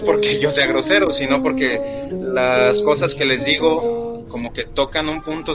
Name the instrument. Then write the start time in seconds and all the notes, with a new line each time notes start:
tuba
0.00 G#3
0.41 C#4
0.64 E4
0.82 D#4
1.04 C#4
1.25 C4
1.68 C#4
2.09 F#3
2.53 G#3
2.96 C#3
3.37 C#4
3.59 B3
3.79 A#3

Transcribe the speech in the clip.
porque yo sea grosero, sino porque las cosas que les digo como que tocan un punto